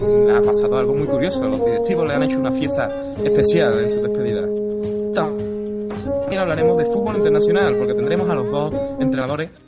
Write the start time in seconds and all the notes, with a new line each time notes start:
0.00 G#3
1.06 C#4
1.33 C4
1.58 A#3
2.13 C4
2.65 C#4
3.16 G#3
6.04 C#4
6.57 A#3
7.12 G#3
8.71 C#4
8.97 C4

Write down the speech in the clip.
ha pasado algo muy curioso. Los directivos le han hecho una fiesta especial en su despedida. También hablaremos de fútbol internacional, porque tendremos a los dos entrenadores